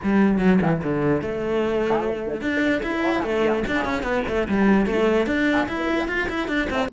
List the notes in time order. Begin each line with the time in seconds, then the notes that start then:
0.03 G3
0.38 F#3
0.61 E3
0.83 D3
1.21 A3
2.41 D4
2.82 E4
3.22 A3
3.67 D4
3.84 C#4
4.02 B3
4.28 A3
4.48 G3
4.86 A3
5.26 D4
5.68 E4
6.08 F4
6.29 E4
6.48 D4
6.70 C4